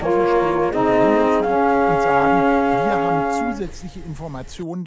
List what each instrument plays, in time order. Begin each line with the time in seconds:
0.00 cello A#3, saxophone F4, horn A#4, flute C#5
0.68 cello C4, saxophone D#4, horn G#4, flute D#5
1.41 cello C#4, saxophone C#4, flute F5